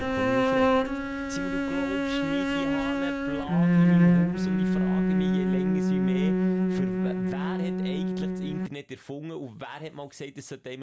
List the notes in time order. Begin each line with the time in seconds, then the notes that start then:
0.00 C4
0.85 C#4
3.47 F3
4.32 F#3